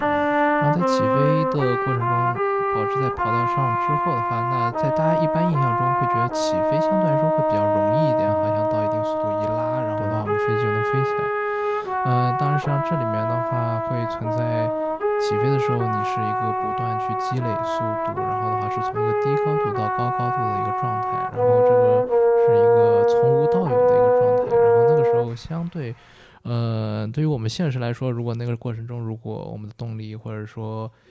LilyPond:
\new Staff \with { instrumentName = "trombone" } { \time 4/4 \tempo 4 = 76 d'4 c'4 g'8 f'8 g'4 | f'2 dis'4 f'4 | dis'1~ | dis'4 gis'2 fis'4 |
e'2 dis'4 gis'4 | fis'2 e'4 fis'4 | gis'4 fis'2 b4 | ais2 b4 ais4 | }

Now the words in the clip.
哦，然后在起飞的过程中，保持在跑道上之后的话，那在大家一般印象中会觉得起飞相对来说会比较容易一点，好像到一定速度一拉，然后的话我们飞机就能飞起来。嗯，当然实际上这里面的话会存在。起飞的时候，你是一个不断去积累速度，然后的话是从一个低高度到高高度的一个状态，然后这个是一个从无到有的一个状态。然后那个时候相对，呃，对于我们现实来说，如果那个过程中如果我们的动力或者说